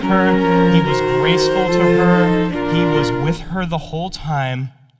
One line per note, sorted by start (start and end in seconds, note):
0.00 0.42 F#3
0.00 0.84 C#4
0.00 1.66 A#4
0.00 0.85 A#4
0.42 0.84 F3
0.84 1.69 D#3
0.84 1.67 F#4
0.84 2.52 C5
1.66 2.52 F3
1.66 2.09 F4
1.66 2.49 A4
2.11 2.49 D#4
2.49 3.35 A#2
2.49 3.32 D4
2.49 3.37 F4
2.49 3.36 A#4